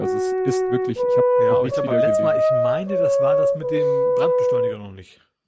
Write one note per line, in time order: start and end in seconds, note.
0.00 0.95 F#4
0.96 1.67 B4
1.68 1.88 C#5
1.88 2.83 D#5
2.86 3.57 C#5
3.61 4.76 B4